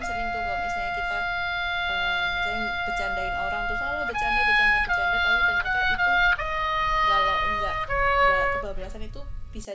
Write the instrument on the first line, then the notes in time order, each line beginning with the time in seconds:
oboe
0.00 F5
4.13 G#5
4.88 F5
5.64 F#5
5.97 F5
6.37 D#5
7.88 C#5